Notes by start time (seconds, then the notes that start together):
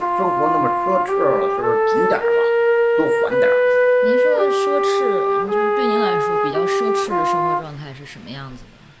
0.00 F4
1.08 G4
1.62 A4
2.20 A#4
3.30 B4
4.37 G4
5.46 G#4
6.53 G4
7.09 F4